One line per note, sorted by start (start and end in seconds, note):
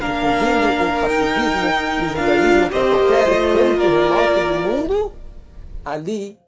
0.00 1.05 A#3
0.00 1.08 D4
0.00 2.71 A#4
0.00 1.08 F5
1.05 2.13 D#4
1.05 2.18 D#4
1.05 2.15 G5
2.15 2.71 D4
2.15 2.69 F4
2.15 2.69 F5
2.69 2.99 C4
2.69 3.23 G4
2.69 3.76 C5
2.69 3.79 D#5
2.99 3.26 A#3
3.25 3.76 A3
3.25 4.87 F4
3.76 4.85 A#3
3.76 4.84 A#4
3.76 4.87 D5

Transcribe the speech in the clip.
difundindo o Hassidismo e o judaísmo para qualquer canto remoto do mundo, ali